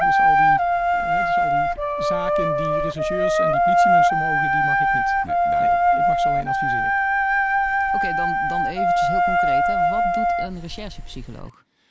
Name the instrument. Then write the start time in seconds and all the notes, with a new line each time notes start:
flute
0.00 G5
0.58 F5
1.76 D5
2.96 D#5
3.53 F5
4.09 G5
5.27 F5
6.44 G5
8.74 F5